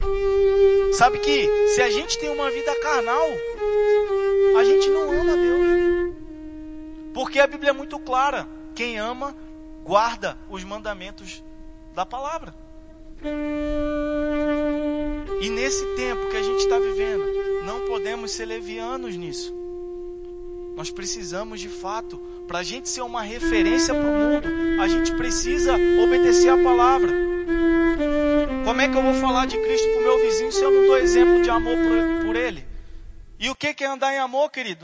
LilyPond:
\new Staff \with { instrumentName = "viola" } { \time 4/4 \tempo 4 = 59 g'4 gis'4 ais'4. gis'8 | g'4 f'4 dis'2~ | dis'1~ | dis'4 d'2 g'4~ |
g'2 f'2~ | f'2. e'8 d'8 | e'4 f'2 e'8 d'8 | c'4 a'4 g'8 f'8 e'4 | }